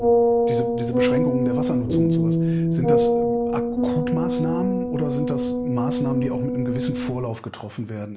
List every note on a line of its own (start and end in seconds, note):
0.00 0.92 A#3
0.92 1.85 B3
1.89 2.83 E3
2.83 3.75 A#3
3.75 7.27 B3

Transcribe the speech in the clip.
Diese, diese Beschränkungen der Wassernutzung und sowas, sind das ähm, Akutmaßnahmen oder sind das Maßnahmen, die auch mit einem gewissen Vorlauf getroffen werden?